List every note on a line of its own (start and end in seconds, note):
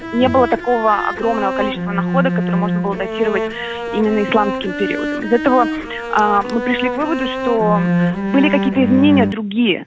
0.00 0.58 E4
0.59 1.17 F4
1.19 1.75 C4
1.75 2.91 F3
2.95 3.51 A3
3.51 4.04 A#3
4.04 4.62 C4
4.65 5.22 D4
5.22 5.80 D#4
5.83 6.42 A#3
6.42 7.00 B3
7.02 7.60 C4
7.60 8.14 F3
8.14 8.72 G3
8.74 9.32 G2